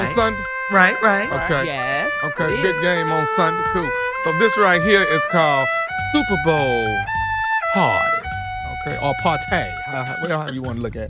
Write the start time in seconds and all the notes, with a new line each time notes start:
0.01 C5
1.76 D5
2.36 B4
2.95 A4
3.82 B4
4.11 C5
4.72 D5
5.28 E5
5.88 F#5
6.46 G5
7.06 A5
7.61 E5
8.23 F#5